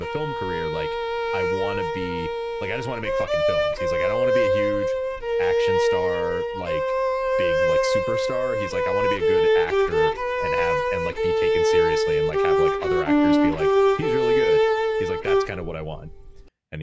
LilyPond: \new Staff \with { instrumentName = "violin" } { \time 4/4 \tempo 4 = 124 ais'1~ | ais'2~ ais'16 c''8 d''4 c''16~ | c''2~ c''8. ais'4~ ais'16~ | ais'4.~ ais'16 c''2~ c''16~ |
c''2 b'4 a'4 | g'8 a'8 b'2 a'4~ | a'4. g'4 fis'8 d'4 | g'4 a'2~ a'8 g'8 | }